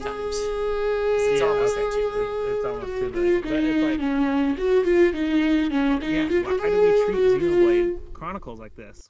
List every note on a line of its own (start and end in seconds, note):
0.00 2.82 G#4
2.82 3.10 F#4
3.14 3.42 F4
3.44 3.98 D#4
3.98 4.56 C#4
4.57 4.84 F#4
4.84 5.13 F4
5.13 5.70 D#4
5.70 5.99 C#4
6.01 6.29 D#4
6.29 6.44 F4
6.45 6.58 F#4
6.58 7.12 G#4
7.12 7.39 F#4
7.39 7.97 F4